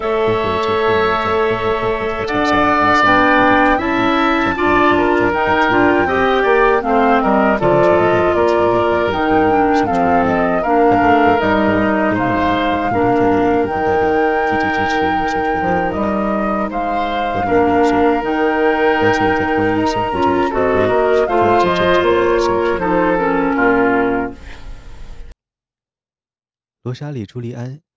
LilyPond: <<
  \new Staff \with { instrumentName = "flute" } { \time 4/4 \tempo 4 = 79 e''2. fis''4 | g''4 a''2 g''4~ | g''4 f''8 dis''8 d''8 dis''8 d''4 | g''4 f''8 dis''8 f''4 dis''4 |
f''2 g''2~ | g''4 dis''4 f''2 | g''2 ais''4 dis''4 | f''8 dis''8 cis''4 c''8 ais'4. | }
  \new Staff \with { instrumentName = "oboe" } { \time 4/4 cis''2. d''4~ | d''4 e''4 d''8 ais'4. | dis''8 d''8 c''8 ais'8 a'4 ais'4~ | ais'4 a'4 ais'2 |
c''4 ais'2.~ | ais'2 c''4 ais'4~ | ais'2. a'8 ais'8 | c''4. ais'8 a'4 f'4 | }
  \new Staff \with { instrumentName = "clarinet" } { \time 4/4 a'1 | d'4 e'4 f'4 dis'8 f'8 | g'4 c'4 f'2 | dis'8 d'8 c'4 d'4 dis'4~ |
dis'4 d'4 dis'2~ | dis'2. d'4 | dis'2~ dis'8 f'8 fis'4 | f'2 dis'8 cis'4. | }
  \new Staff \with { instrumentName = "bassoon" } { \time 4/4 a2. d'4 | b4 cis'4 d'4 dis'8 d'8 | c'8 ais8 a8 g8 f4 ais4 | dis4 f4 ais8 a8 g4 |
gis4 ais4 dis2~ | dis8 f8 g4 gis4 ais4 | dis2 dis'8 cis'8 c'8 ais8 | a8 f8 ais4 f4 ais,4 | }
>>